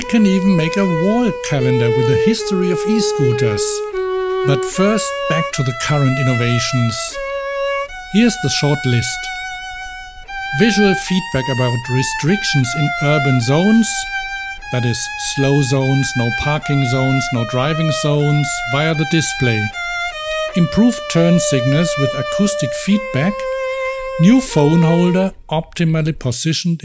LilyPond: \new Staff \with { instrumentName = "violin" } { \time 4/4 \tempo 4 = 76 b'2 a'4 gis'4~ | gis'4 fis'4 cis''4 e''4~ | e''4 cis''4 fis''2~ | fis''4 g''4 ais''4 a''8 g''8 |
f''4 g''4. gis''4. | g''4 f''4 dis''4 f''4 | g''4 f''8 dis''8 d''2~ | d''4 c''2 ais'4 | }